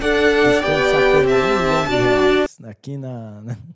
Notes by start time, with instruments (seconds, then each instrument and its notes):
0.00 cello D4, viola A4, violin D5 F#5
0.61 cello B3, viola G4, violin G5
1.23 cello C4, violin E5
1.29 violin A5
1.86 cello D4, viola F#4, violin D5